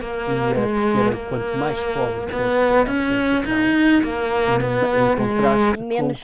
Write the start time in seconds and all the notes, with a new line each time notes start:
0.00 A#3
0.55 G#3
1.12 A#3
2.32 B3
2.86 C#4
3.45 D#4
4.02 A#3
4.60 B3
5.17 G#3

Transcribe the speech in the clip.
E uh, porque era o quanto mais pobre fosse a apresentação, em contraste Menos...